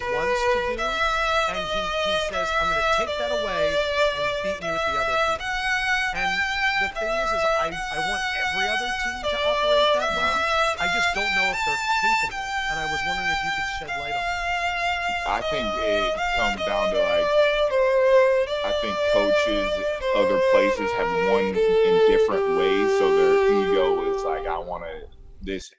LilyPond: \new Staff \with { instrumentName = "violin" } { \time 4/4 \tempo 4 = 78 b'4 e''4 dis''4 e''4 | d''2 e''4 fis''4 | g''4 e''4 fis''2 | d''4 e''4 f''8 g''8 a''4 |
g''2 f''2 | dis''4 f''8 dis''8 d''4 c''4 | d''2 c''4 ais'4 | a'4 g'2. | }